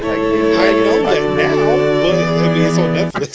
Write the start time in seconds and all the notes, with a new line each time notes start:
0.00 A3 E4 A4 C#5
1.03 D3 F#4 D5
2.07 E3 B3 G#4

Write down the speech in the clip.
Tiger, Hidden Dragon. I know watching that now, but I mean, it's on Netflix,